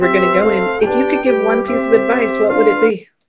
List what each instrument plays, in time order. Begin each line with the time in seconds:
0.00 tuba C4, trombone C4, horn G4, trumpet E5
0.21 tuba B3
0.41 tuba A3, horn A4, trumpet F5
0.80 tuba B3, trombone D4, horn G4, trumpet G5
1.24 tuba G3, trombone G4, horn B4
1.66 tuba C4, horn C5, trumpet E5
2.48 tuba D4, trombone F4, trumpet F5
2.72 horn B4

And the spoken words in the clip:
were going to go in, if you could give one piece of advice, what would it be?